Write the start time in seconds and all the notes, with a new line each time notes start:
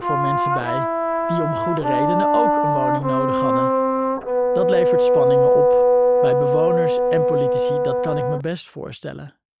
0.00 F4
0.61 E4
1.83 D4
3.01 C4
4.22 B3